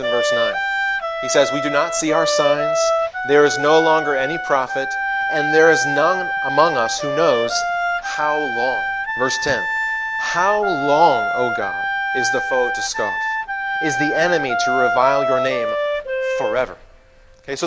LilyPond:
\new Staff \with { instrumentName = "clarinet" } { \time 4/4 \tempo 4 = 116 d''4 g''4 e''2 | d''4 e''4 fis''2~ | fis''4 g''2.~ | g''4. d''4 f''4 g''8~ |
g''4. a''2~ a''8~ | a''8 f''2 g''4.~ | g''4 a''4 g''2 | f''4 e''4 d''4 c''4 | }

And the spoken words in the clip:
in verse 9. He says, We do not see our signs, there is no longer any prophet, and there is none among us who knows how long. Verse 10 How long, O God, is the foe to scoff? Is the enemy to revile your name forever? Okay, so